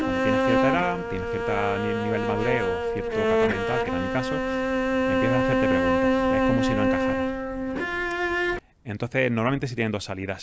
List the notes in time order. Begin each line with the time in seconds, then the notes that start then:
0.00 C4
0.79 A#3
3.11 A3
3.52 A#3
3.85 C4
7.79 F4